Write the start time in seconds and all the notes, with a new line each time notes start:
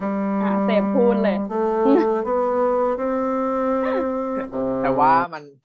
0.00 G3
1.49 A3
2.24 B3
2.97 C4
4.51 C3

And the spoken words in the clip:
อ่าเสพพูดเลยแต่ว่ามัน